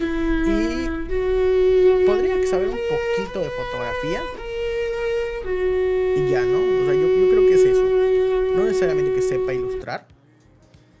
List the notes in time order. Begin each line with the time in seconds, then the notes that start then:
0.00 E4
1.09 F#4
2.72 A#4
3.27 B4
4.37 A#4
5.44 F#4